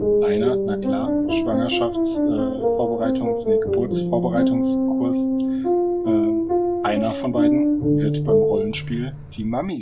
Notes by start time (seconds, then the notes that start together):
0.00 G#3
0.40 G3
0.83 C4
1.05 D4
1.28 E4
1.51 C4
1.71 F4
1.92 E4
2.14 D4
2.37 C4
2.60 A#3
3.02 C4
3.23 A#3
3.44 A3
3.66 G3
3.90 F3
4.34 C4
5.64 F4
6.04 E4
6.49 F4
6.92 C#4
7.35 D4
7.81 D3
8.27 A3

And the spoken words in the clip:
Einer, na klar, Schwangerschaftsvorbereitungs-, äh, nee, Geburtsvorbereitungskurs. Ähm, einer von beiden wird beim Rollenspiel die Mami